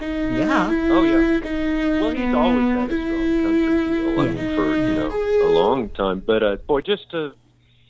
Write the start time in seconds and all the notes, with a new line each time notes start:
0.00 D#4
0.68 E4
1.43 D#4
2.15 B3
2.89 E4
4.36 D#4
5.09 G#4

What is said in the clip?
yeah, oh yeah, well he's always had a strong country deal. I mean, for yeah. you know a long time. But uh, boy, just to